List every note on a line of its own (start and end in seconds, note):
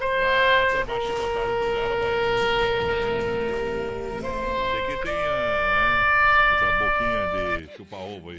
0.00 0.85 C5
0.88 4.23 A#4
4.23 5.06 C5
5.06 7.59 D5